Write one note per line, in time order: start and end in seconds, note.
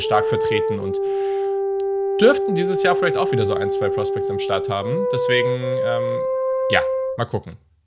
0.00 0.78 A4
0.78 4.78 G4
4.79 5.59 B4
5.60 7.20 C5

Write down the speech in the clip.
stark vertreten und dürften dieses Jahr vielleicht auch wieder so ein, zwei Prospects am Start haben. Deswegen, ähm, ja, mal gucken.